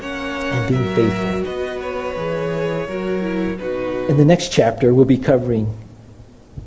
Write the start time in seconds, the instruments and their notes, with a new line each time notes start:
0.00 cello A#3, viola C#4, violin C#5 F#5
0.71 cello F#3, viola F#4, violin A#4 E5
1.44 cello B3, violin B4 D#5
1.80 violin C#5
2.16 cello E3, viola G#4
2.86 cello F#3, viola F#4, violin A#4
3.21 viola E4
3.58 cello B2, viola D#4, violin F#4 B4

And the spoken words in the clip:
and being faithful. In the next chapter, we'll be covering